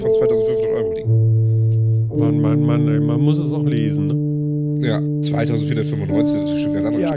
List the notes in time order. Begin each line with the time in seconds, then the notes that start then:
0.00 A3
1.04 A2
2.12 D3
6.09 D4